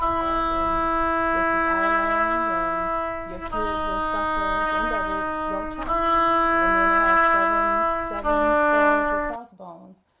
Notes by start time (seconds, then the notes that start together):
0.00 E4
3.50 D#4
5.87 E4
8.22 D4